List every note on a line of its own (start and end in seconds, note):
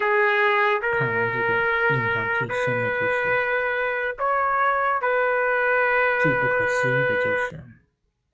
0.00 0.81 G#4
0.81 2.48 A#4
2.49 4.16 B4
4.18 5.01 C#5
5.01 7.50 B4